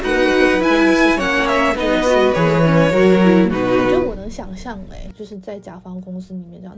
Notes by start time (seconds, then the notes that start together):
0.00 D#4 F#4 B4 F#5
0.60 E4 G#5
1.16 A#3 C#4 C#5 F#5
1.47 E5
1.75 B3 D#4 B4 D#5
2.06 F#4
2.33 E3 G#4 C#5
2.65 C#4
2.90 F#3 F#4 A#4
3.24 E4
3.49 B2 D#4 F#4 B4